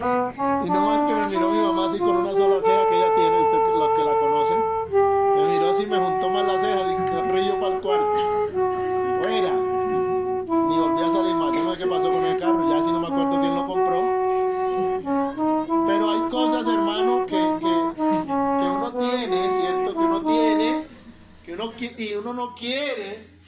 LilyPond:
\new Staff \with { instrumentName = "saxophone" } { \time 4/4 \tempo 4 = 92 b8 cis'8 d'4 e'4 f'8 g'8 | a'2.~ a'8 g'8~ | g'4 fis'2. | gis'4 fis'2. |
e'2 fis'4 e'4 | cis'4 fis'2 cis'8 dis'8 | e'4 dis'8 e'8 fis'8 dis'8 e'8 dis'8 | cis'4 b8 fis'4 e'8 dis'4 | }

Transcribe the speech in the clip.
Y no más que me miró mi mamá así con una sola ceja que ella tiene, usted los que la conocen. Me miró así, me juntó más las cejas y corrí yo para el cuarto. Fuera. Ni volví a salir más. Yo no sé qué pasó con el carro, ya si no me acuerdo quién lo compró. Pero hay cosas, hermano, que, que, que uno tiene, ¿cierto? Que uno tiene, que uno, y uno no quiere